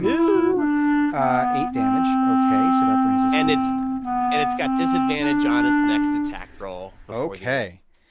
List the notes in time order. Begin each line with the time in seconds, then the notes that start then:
0.00 E4
0.54 D4
1.15 B3
1.71 C4
4.01 B3
4.59 C4
5.18 D4